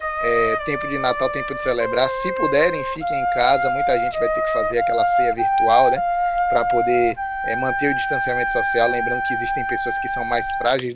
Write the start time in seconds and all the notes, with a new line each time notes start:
0.00 D#5
0.59 D5
1.78 C5
2.99 F5
4.13 D#5
4.75 F5
5.37 G5
5.95 F5
7.16 G5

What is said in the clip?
É, tempo de Natal, tempo de celebrar. Se puderem, fiquem em casa. Muita gente vai ter que fazer aquela ceia virtual, né? Para poder é, manter o distanciamento social, lembrando que existem pessoas que são mais frágeis